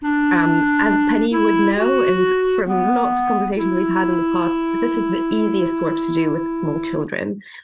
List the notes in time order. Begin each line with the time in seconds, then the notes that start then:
0.02 D4
1.30 E4
1.76 F#4
2.64 B3
3.55 E4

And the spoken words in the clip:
Um, as Penny would know, and from lots of conversations we've had in the past, this is the easiest work to do with small children